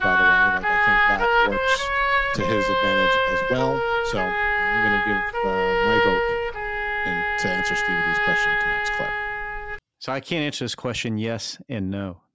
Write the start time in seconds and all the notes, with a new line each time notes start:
0.00 F#4
0.62 G#4
1.18 A#4
1.51 C5
1.77 C#5
2.38 C5
3.57 A#4
4.16 G#4
5.33 A#4
6.54 G#4